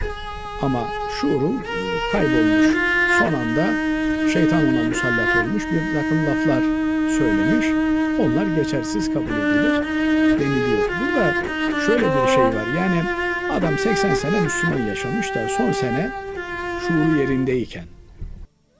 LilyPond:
\new Staff \with { instrumentName = "cello" } { \time 4/4 \tempo 4 = 110 gis'2. ais'4 | dis'4 f'4 dis'2~ | dis'4 f'4 dis'2~ | dis'1~ |
dis'4 d'4 dis'4 gis'4 | f'4 dis'8 d'8 c'4 f'4~ | f'4 g'4 gis'8 f'8 g'4~ | g'2 f'2 | }